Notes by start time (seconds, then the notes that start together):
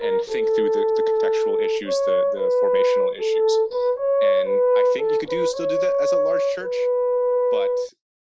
0.00 A#4
0.27 A4
1.85 C#5
2.36 B4
3.17 A4
3.71 B4
3.96 C#5
4.45 B4
4.98 A4
5.28 B4
5.53 C#5
6.60 B4